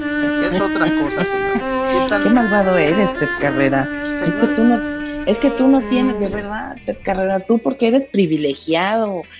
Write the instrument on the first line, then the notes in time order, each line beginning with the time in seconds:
cello
0.00 D4
0.53 D#4
1.07 G4
1.60 C4
2.10 D4
2.38 F4
2.62 G4
2.90 C4
3.15 F4
3.43 D#4
3.70 D4
5.26 A#3
5.79 G#3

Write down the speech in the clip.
Es otra cosa, señores. Ya están, Qué malvado eres, Pep Carrera. Es que señores, tú no, es que tú no tienes, de verdad, Pep Carrera, tú porque eres privilegiado,